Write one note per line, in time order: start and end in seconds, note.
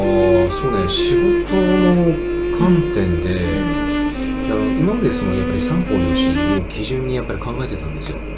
0.02 0.49 F4
0.49 0.96 G4
0.96 1.44 F4
1.48 1.95 D4
1.95 3.42 F4
3.43 4.13 D4
4.13 4.86 C4
4.88 5.85 B3
5.86 6.34 C4
6.34 6.58 D4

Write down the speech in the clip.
そうね仕事の観点で、うん。あの今までそのやっぱり三方よしを基準にやっぱり考えてたんですよ、